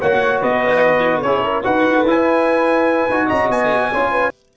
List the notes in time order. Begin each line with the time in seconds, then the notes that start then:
0.00 A#3 F#4 C#5 F#5
0.41 B3 B4 D#5
1.21 C#4 E4 G#4 C#5
1.43 A#4
1.63 D#4 F#4 B4 F#5
2.04 E4 G#5
3.09 D#4 F#4
3.27 C#4 D#5 A#5
3.49 B3 G#5
3.91 C#4 F4 C#5
4.11 B4